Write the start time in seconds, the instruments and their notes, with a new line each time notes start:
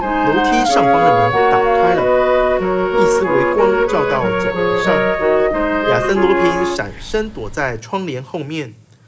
0.00 bassoon G#3, clarinet D#4, oboe C5, flute G#5
0.34 flute F#5
0.64 bassoon C#4, clarinet G#4, oboe C#5, flute F5
0.98 bassoon B3
1.30 bassoon A#3, clarinet F#4, flute F#5
1.64 flute F5
1.95 bassoon B3, oboe B4, flute D#5
2.59 bassoon F#3, oboe A#4, flute C#5
2.90 bassoon A#3
3.22 bassoon B3, clarinet F4, oboe G#4
3.56 bassoon A#3, clarinet F#4, oboe A#4
3.85 bassoon G#3, clarinet G#4, oboe B4
4.20 bassoon F#3, clarinet A#4, oboe C#5
4.53 bassoon F3, clarinet G#4
4.82 bassoon F#3, clarinet A#4, flute D#5
5.19 bassoon D#3, clarinet F#4
5.50 bassoon G#3, clarinet D#4, oboe C5
5.82 clarinet G#4
5.99 clarinet F#4
6.14 bassoon C#3, clarinet F4, oboe G#4, flute C#5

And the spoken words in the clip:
楼梯上方的门打开了，一丝微光照到走廊上。亚森罗平闪身躲在窗帘后面，